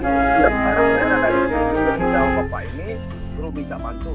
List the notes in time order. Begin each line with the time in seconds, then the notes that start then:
0.00 C#4 G#4 F5
0.48 G#3 C4 D#5
0.72 A#3 C#4
0.96 C4 D#4 C5
1.24 C#4 F4
1.48 A#3 D#4 A#4
1.73 D#4 G4
1.84 C#4
1.97 F3 C4 G#4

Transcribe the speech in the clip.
sekarang saya ada dikirim rekening sama bapak ini, suruh minta bantu.